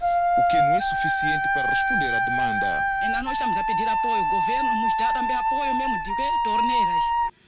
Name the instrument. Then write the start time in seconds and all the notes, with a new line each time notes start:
flute
0.00 F5
0.79 G5
3.25 A5
6.07 A#5